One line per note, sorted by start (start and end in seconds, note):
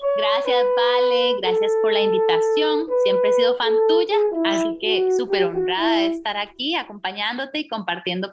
0.00 0.45 C#5
0.45 1.41 B4
1.43 2.87 A4
2.88 3.60 B4
3.62 4.08 A4
4.08 4.32 G#4
4.32 4.80 E4
4.82 5.28 F#4
5.28 5.52 G4
5.54 5.77 F#4
5.77 6.25 E4